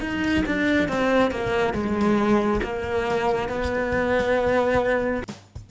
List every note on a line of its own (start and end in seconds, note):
0.00 0.43 D#4
0.45 0.88 D4
0.88 1.31 C4
1.31 1.73 A#3
1.73 2.60 G#3
2.62 3.48 A#3
3.48 5.22 B3